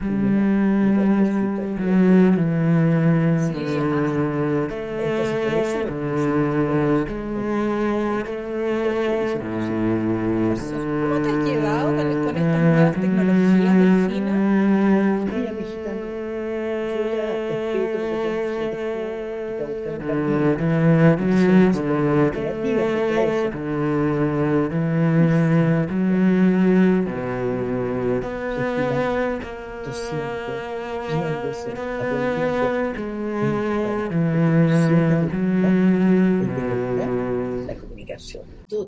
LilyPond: \new Staff \with { instrumentName = "cello" } { \time 4/4 \tempo 4 = 51 g4. fis8 e4 d4 | a4 d4 gis4 a4 | a,4 d4. e8 fis4 | g4 a2.~ |
a4 d8 e8 fis8 d8 a4 | d4 e4 fis4 b,4 | b4 ais2 b4 | gis4 e4 fis4 b,4 | }